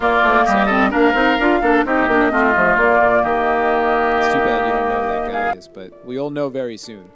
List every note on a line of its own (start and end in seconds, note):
0.00 0.21 A#3
0.00 0.69 A#3
0.00 0.44 F4
0.00 0.45 D5
0.23 0.46 A3
0.45 0.93 G3
0.45 0.66 G4
0.45 0.91 D#5
0.66 0.90 C4
0.66 0.89 A4
0.90 1.14 A#3
0.90 1.13 D4
0.90 1.59 A#4
0.90 1.84 F5
1.14 1.37 C4
1.14 1.37 D#4
1.39 1.61 D4
1.39 1.62 F4
1.61 1.84 A#3
1.61 1.85 D4
1.61 1.84 A4
1.84 2.07 C4
1.84 2.08 D#4
1.84 2.31 G4
1.84 2.77 D#5
2.07 2.30 A#3
2.07 2.30 D4
2.30 2.54 A3
2.30 2.53 C4
2.30 3.22 F4
2.54 2.76 F3
2.54 2.76 A3
2.76 2.99 A#3
2.76 5.53 A#3
2.76 3.23 D5
2.99 3.22 A#2
3.22 5.53 D#3
3.22 5.30 G4
3.22 5.31 D#5
5.32 5.53 G#4
5.32 5.53 F5